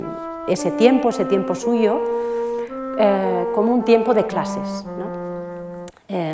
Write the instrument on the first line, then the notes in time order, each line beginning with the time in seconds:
bassoon
0.00 E4
0.56 D4
1.08 C4
1.60 A#3
2.67 C4
3.21 A#3
3.78 A3
4.29 G3
4.83 F3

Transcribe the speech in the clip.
ese tiempo, ese tiempo suyo, eh, como un tiempo de clases. ¿no?